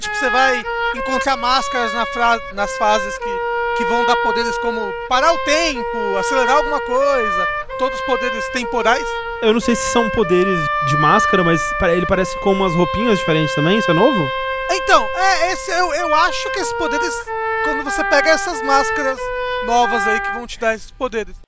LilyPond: \new Staff \with { instrumentName = "oboe" } { \time 4/4 \tempo 4 = 94 gis'4 ais'8 c''8 cis''2 | c''4 ais'2. | c''4 ais'2 d''4 | c''4. ais'4. c''4 |
d''2. c''4~ | c''1~ | c''4 d''8 c''8 ais'4 a'4 | g'4 a'4 b'4 g'4 | }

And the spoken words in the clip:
Tipo, você vai encontrar máscaras na fra- nas fases que, que vão dar poderes como parar o tempo, acelerar alguma coisa, todos os poderes temporais. Eu não sei se são poderes de máscara, mas ele parece com umas roupinhas diferentes também, isso é novo? Então, é, esse, eu, eu acho que esses poderes, quando você pega essas máscaras novas aí que vão te dar esses poderes.